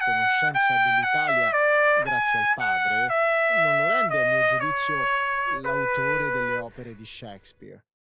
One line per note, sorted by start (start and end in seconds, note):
0.00 0.51 F#5
0.53 1.02 G5
1.02 1.27 F#5
1.27 1.53 E5
1.53 2.03 D5
2.05 2.56 G#5
2.59 3.09 F#5
3.09 4.10 E5
4.10 4.60 D#5
4.60 5.61 C#5
5.64 6.66 B4